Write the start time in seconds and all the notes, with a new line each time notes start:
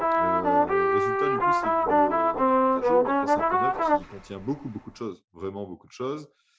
0.00 E4
0.44 D4
0.68 G4
1.40 F4
1.63 E4
1.89 D4
2.10 E4
2.38 C4
2.80 B3
3.06 C#4
3.26 D4
3.39 E4
3.51 F#4
3.78 E4
3.88 D4